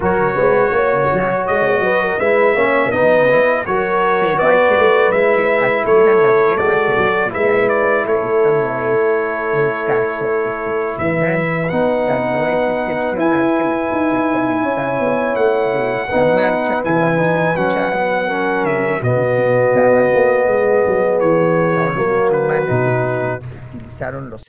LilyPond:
<<
  \new Staff \with { instrumentName = "trumpet" } { \time 4/4 \tempo 4 = 82 cis''2 dis''4 e''4 | dis''4 cis''4 d''4 e''4 | cis''4 d''4 e''8 d''8 cis''4~ | cis''2. e''4 |
fis''2 gis''2~ | gis''4 fis''2 gis''4 | fis''4. e''8 dis''2~ | dis''4 cis''4. b'4. | }
  \new Staff \with { instrumentName = "horn" } { \time 4/4 ais'8 b'8 cis''4. b'16 ais'16 b'8 cis''8 | b'4 ais'4 b'2 | a'2 b'4 a'4~ | a'2. b'4~ |
b'1 | cis''2 b'2~ | b'4 ais'4 fis'2 | gis'2 fis'2 | }
  \new Staff \with { instrumentName = "trombone" } { \time 4/4 fis'2. e'8 cis'8 | dis'8 e'8 fis'2 e'4~ | e'4 fis'4 e'2~ | e'1 |
dis'2 e'2~ | e'2 dis'4 e'8 dis'8 | cis'8 b8 cis'4 b2~ | b2 ais4 dis'4 | }
  \new Staff \with { instrumentName = "tuba" } { \time 4/4 fis8 gis8 ais8 fis8 gis8 fis8 gis8 ais8 | b4 fis4 b8 a8 gis4 | a4 gis8 fis8 gis4 a4~ | a2. e4 |
b2 e'4 dis'4 | cis'8 b8 a4 b4 e4 | fis2 b,4 b8 ais8 | gis8 fis8 e4 fis4 b,4 | }
>>